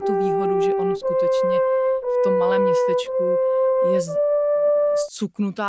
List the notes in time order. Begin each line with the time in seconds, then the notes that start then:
0.00 G4
1.02 C5
2.02 B4
3.05 C5
4.07 D5